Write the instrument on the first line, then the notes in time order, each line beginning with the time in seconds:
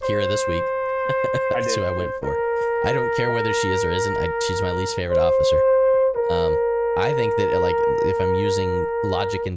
horn
0.01 C5
2.22 A#4
5.08 C5
6.15 A#4